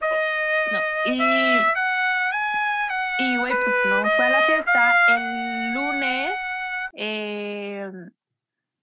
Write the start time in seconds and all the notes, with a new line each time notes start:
0.01 D#5
1.18 E5
1.75 F#5
2.32 G#5
2.89 F#5
3.49 B4
4.03 D#5
4.66 F5
5.16 F#5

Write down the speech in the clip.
No. Y, y güey, pues no fue a la fiesta. El lunes eh,